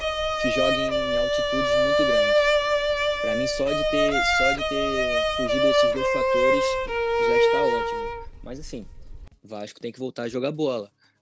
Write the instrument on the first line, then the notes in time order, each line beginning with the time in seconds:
violin
0.00 D#5
0.91 D5
3.66 D#5
4.11 F5
4.58 D#5
5.48 D5
5.96 C5
6.87 A#4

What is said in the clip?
que jogue em altitudes muito grandes. Para mim só de ter só de ter fugido desses dois fatores já está ótimo. Mas assim, Vasco tem que voltar a jogar bola.